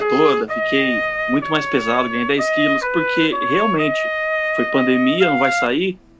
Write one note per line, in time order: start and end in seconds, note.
0.00 0.46 G#4
0.48 1.41 D#5
1.41 2.35 C#5
2.37 2.81 D#5
2.81 3.29 B4
3.31 3.78 C#5
3.78 5.19 D#5
5.19 5.66 F5